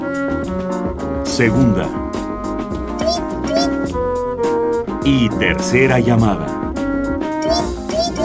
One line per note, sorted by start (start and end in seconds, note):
0.00 0.46 C#4
0.46 0.93 F#3
0.96 1.42 C#3
1.42 1.89 F#3
1.91 3.42 G#3
3.42 3.90 C#4
3.91 4.36 B3
4.36 4.83 A#3
4.88 5.33 G#3
5.33 6.24 F#3
6.24 6.71 G#3
6.72 7.19 C#4
7.20 7.67 D#4